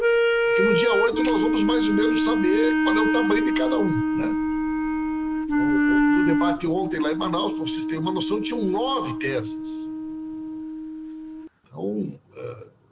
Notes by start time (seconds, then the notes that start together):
0.00 A#4
1.13 D#4
5.47 D4
6.57 D#4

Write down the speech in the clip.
porque no dia 8 nós vamos mais ou menos saber qual é o tamanho de cada um, né? Então, no debate ontem lá em Manaus, para vocês terem uma noção, tinham nove teses. Então, uh,